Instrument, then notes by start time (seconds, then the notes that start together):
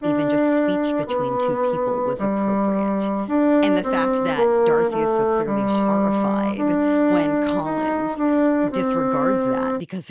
bassoon
0.01 D4
1.06 B3
2.18 G3
3.27 D4
3.83 C4
4.35 A#3
4.90 A3
5.45 G3
6.57 D4
7.64 D#4
8.17 D4
8.71 C4